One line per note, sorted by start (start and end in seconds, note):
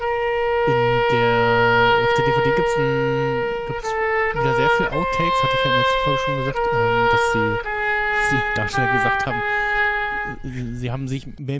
0.00 3.82 A#4
3.83 4.34 A4
4.34 4.89 A#4
4.91 6.54 C5
6.54 7.63 A#4
7.64 8.72 G#4
8.72 9.26 G4
9.29 10.38 G#4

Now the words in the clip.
In der, auf der DVD gibt's ein, gibt's wieder sehr viel Outtakes, hatte ich ja in der letzten Folge schon gesagt, ähm, dass sie, dass die Darsteller gesagt haben, sie haben sich mehr